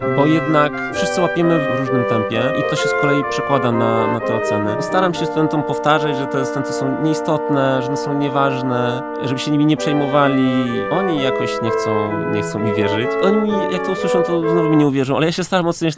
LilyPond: <<
  \new Staff \with { instrumentName = "trumpet" } { \time 4/4 \tempo 4 = 129 e''4. f''8 g''4 dis''4 | d''4 dis''4 f''4 d''4 | c''4 dis''4 d''4 f''4~ | f''1~ |
f''1~ | f''4 g''4 e''4 d''4 | e''4 c''4 b'4 e''4~ | e''4 d''2 c''4 | }
  \new Staff \with { instrumentName = "horn" } { \time 4/4 c''2 d''4 c''4 | b'4 c''2 ais'8 gis'8 | g'4 c''8 ais'8 gis'8 g'8 ais'4~ | ais'1~ |
ais'1~ | ais'4 d''4. c''8 b'4~ | b'4. a'8 gis'4 b'4 | a'2 b'4 a'4 | }
  \new Staff \with { instrumentName = "trombone" } { \time 4/4 g'1~ | g'2 f'2 | dis'8 d'8 c'16 d'16 dis'4. d'4~ | d'1~ |
d'1~ | d'4 g'2~ g'8 fis'8 | e'2.~ e'8 d'8 | cis'4 d'8 cis'8 b4 e'4 | }
  \new Staff \with { instrumentName = "tuba" } { \time 4/4 c4 c'4 b4 c'4 | g4 c'8 ais8 a4 ais8 b8 | c'8 ais8 gis8 g8 f8 dis8 ais4~ | ais1~ |
ais1~ | ais4 b4 c'4 g4 | gis4 a4 e4 gis4 | a4 fis4 gis4 a4 | }
>>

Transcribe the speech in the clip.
Bo jednak wszyscy łapiemy w różnym tempie i to się z kolei przekłada na, na te oceny. Staram się studentom powtarzać, że te studenty są nieistotne, że one są nieważne, żeby się nimi nie przejmowali. Oni jakoś nie chcą, nie chcą mi wierzyć. Oni mi, jak to usłyszą, to znowu mi nie uwierzą, ale ja się staram oceniać